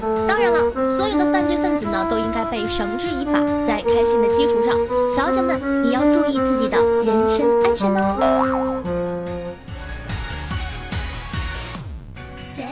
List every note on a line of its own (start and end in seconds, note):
0.00 0.35 A3
0.35 0.71 A#3
0.74 1.10 C4
1.10 1.82 D4
1.83 2.54 E4
2.54 3.24 F4
3.24 3.78 D4
3.83 4.87 A#3
4.87 5.23 B3
5.24 5.59 C4
5.59 5.95 C#4
5.97 6.33 D4
6.34 6.70 C4
6.72 7.04 A#3
7.04 7.39 A3
7.39 7.75 A#3
7.79 8.15 G3
8.15 8.83 C4
8.83 9.55 F3